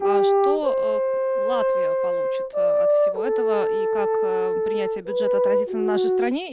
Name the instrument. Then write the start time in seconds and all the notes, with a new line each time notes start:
horn
0.00 G4
0.62 C5
2.53 D5
3.14 A4
5.05 B4
5.67 F#4